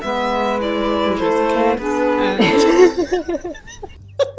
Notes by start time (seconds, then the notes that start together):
0.00 G#3 B3 B4 E5
0.59 E4 D5
1.17 A3 A4 C5
1.77 B3 D4 G#4 B4
2.35 C4 E4 A4